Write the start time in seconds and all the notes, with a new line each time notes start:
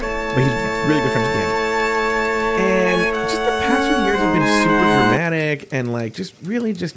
0.00 A3 E4 C#5 A5
2.85 G#5
3.13 F#5
3.60 C#4
4.13 G#3 D#4 C5
4.40 G#5
4.68 F#5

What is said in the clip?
but he's Okay. really good friends with Danny. And just the past few years have been super dramatic and like just really just